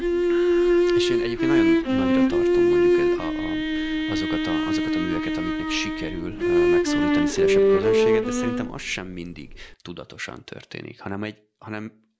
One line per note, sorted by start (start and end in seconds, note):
0.00 1.37 F4
1.38 1.84 E4
1.84 2.30 C4
2.30 3.18 F4
3.18 6.38 D#4
6.40 6.85 F4
6.85 7.30 D4
7.36 7.82 G3
7.82 8.23 A3
8.23 8.69 B3